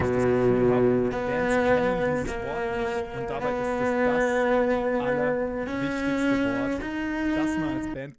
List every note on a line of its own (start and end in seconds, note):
0.00 1.11 B2
1.11 2.24 B3
2.26 3.40 A#3
3.40 5.67 B3
5.67 6.80 C#4
6.81 7.94 D#4